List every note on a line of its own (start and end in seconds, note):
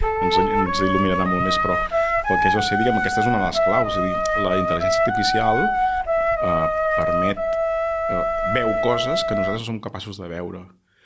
0.01 0.65 A4
0.65 1.25 C#5
1.25 1.89 D#5
1.90 2.22 E5
2.24 2.55 G#5
2.55 3.51 F#5
3.53 3.83 E5
3.83 4.79 D#5
4.79 5.07 E5
5.07 6.03 F#5
6.06 6.36 E5
6.36 7.32 D#5
7.35 9.59 E5